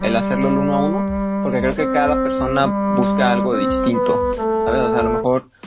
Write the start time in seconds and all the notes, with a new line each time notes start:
0.00 G3
1.75 C4
2.62 G3
3.49 C4
3.91 B3
4.36 A3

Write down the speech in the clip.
el hacerlo el uno a uno, porque creo que cada persona busca algo distinto, ¿sabes? O sea, a lo mejor